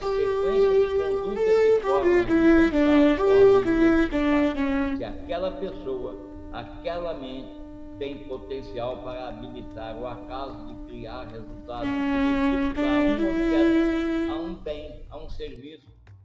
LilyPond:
\new Staff \with { instrumentName = "viola" } { \time 4/4 \tempo 4 = 132 g'2. a'4 | g'8 f'8 e'4 d'4 g'4 | e'4 d'4 cis'4 d'4~ | d'1~ |
d'1~ | d'1~ | d'2 cis'2 | d'4 e'2. | }